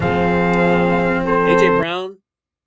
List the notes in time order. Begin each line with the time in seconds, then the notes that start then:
0.00 F3 C4 G#4 F5
1.24 A4 C5